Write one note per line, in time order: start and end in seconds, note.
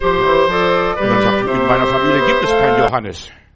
0.00 0.24 F3
0.00 0.49 G4
0.00 0.95 C5
0.00 0.50 C5
0.24 0.47 E3
0.47 0.96 F3
0.47 0.98 A4
0.47 1.47 D5
0.95 1.45 G3
0.95 2.44 G4
0.95 1.44 B4
1.45 1.94 C3
1.45 2.88 C5
1.45 2.44 E5
1.96 2.18 C4
2.18 2.42 B3
2.42 2.88 A3
2.42 2.88 A4
2.42 2.88 F5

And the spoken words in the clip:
Ja, und dann sagt, in meiner Familie gibt es keinen Johannes.